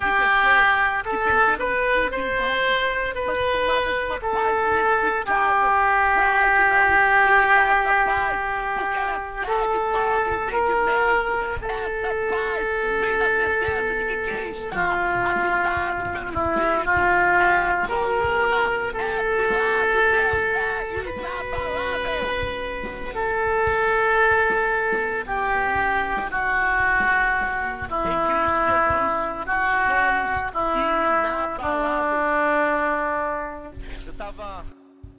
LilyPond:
\new Staff \with { instrumentName = "oboe" } { \time 4/4 \tempo 4 = 57 g'4 a'8 b'8 c''4 b'4 | a'4 g'2.~ | g'4 a'4 ais'4 a'4~ | a'2 f'4. e'8 |
f'4 ais'4 a'2 | b'2 a'2 | g'4 fis'4. e'4. | fis'4 e'4 d'2 | }